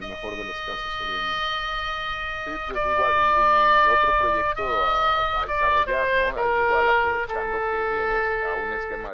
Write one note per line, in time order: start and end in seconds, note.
0.00 2.73 D#5
2.74 4.55 D5
4.55 5.46 D#5
5.47 5.86 D5
5.86 6.31 C5
6.36 7.27 A#4
7.28 9.09 A4